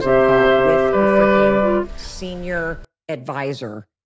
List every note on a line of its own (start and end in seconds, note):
0.00 0.93 C3
0.00 1.62 G4
0.00 0.91 C5
0.00 0.93 E5
0.91 1.84 G3
0.91 1.82 B4
0.91 1.84 D5
1.62 1.84 F4